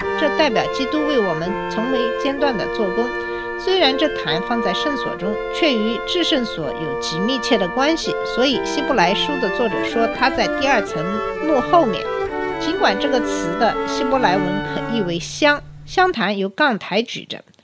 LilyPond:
<<
  \new Staff \with { instrumentName = "oboe" } { \time 4/4 \tempo 4 = 127 d''4 f''4 d''4 c''4~ | c''4 d''2. | c''4 d''2 f''4~ | f''2 d''2~ |
d''4 f''4 g''4 a''4~ | a''4 g''4 f''4 e''4 | d''4 e''4 fis''2 | e''2 fis''2 | }
  \new Staff \with { instrumentName = "saxophone" } { \time 4/4 ais'4 c''4. ais'8 a'4 | c''4 ais'2. | c''4 ais'2 c''4~ | c''2 ais'2~ |
ais'4 c''4 ais'4 a'4 | d''8 cis''8 d''8 e''8 d''4 cis''4 | d''4 cis''8 b'8 a'4 b'4~ | b'4 a'2. | }
  \new Staff \with { instrumentName = "cello" } { \time 4/4 g'4 f'2.~ | f'1~ | f'1~ | f'1~ |
f'2 e'4 f'4~ | f'8 e'8 d'8 e'8 f'8 g'8 a'4~ | a'4. g'8 fis'8 e'8 d'4~ | d'4 cis'4 d'4 cis'4 | }
  \new Staff \with { instrumentName = "tuba" } { \time 4/4 g4 a4 ais4 f4 | a4 ais2. | a4 ais2 a4~ | a2 ais2~ |
ais4 a4 g4 f4 | g8 a8 b8 cis'8 d'4 a8 g8 | fis8 d8 a4 d'8 cis'8 b8 a8 | g4 a4 d2 | }
>>